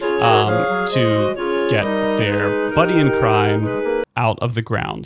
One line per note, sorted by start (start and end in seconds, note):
0.00 0.24 C#3
0.00 0.21 F4
0.00 0.44 G#4
0.00 0.45 C#5
0.21 0.44 D#3
0.21 0.43 F#4
0.44 0.66 F3
0.44 1.13 G#4
0.44 0.89 C#5
0.44 0.91 F5
0.68 0.91 F#3
0.90 1.36 G#3
0.90 1.35 C5
0.90 1.35 D#5
1.14 1.35 F#4
1.35 1.79 C#3
1.35 1.80 F4
1.35 1.81 G#4
1.35 1.80 C#5
1.79 2.24 G3
1.79 4.04 D#4
1.79 2.26 A#4
1.79 2.25 D#5
2.25 2.72 G#3
2.25 2.71 G#4
2.25 2.70 B4
2.70 3.60 D#3
2.70 3.61 G4
2.70 3.60 A#4
3.60 3.82 G#3
3.60 4.04 G#4
3.60 4.04 B4
3.83 4.04 A#3